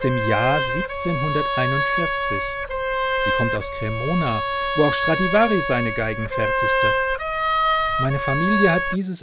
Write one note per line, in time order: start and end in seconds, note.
0.00 0.88 C5
0.88 2.67 C#5
2.69 3.58 C5
3.59 6.28 C#5
6.30 7.18 C5
7.18 8.08 D#5
8.08 8.96 C#5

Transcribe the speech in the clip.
dem Jahr 1741. Sie kommt aus Cremona, wo auch Stradivari seine Geigen fertigte. Meine Familie hat dieses